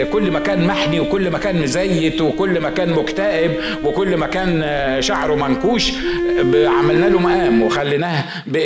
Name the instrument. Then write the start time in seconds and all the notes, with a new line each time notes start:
viola
0.00 D4
1.21 D#4
4.84 C4
6.03 F4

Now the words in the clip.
ال... كل مكان محني وكل مكان مزيت وكل مكان مكتئب وكل مكان شعره منكوش عملنا له مقام وخليناه.